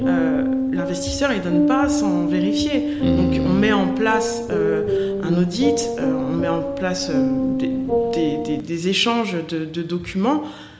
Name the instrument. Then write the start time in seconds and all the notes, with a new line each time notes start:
tuba
0.00 C4
0.74 C#4
1.49 D4
2.99 C4
4.10 A#3
4.48 G#3
4.86 G3
5.23 F3
5.61 A#3
6.00 C4
6.38 C#4
7.11 C4
7.88 A#3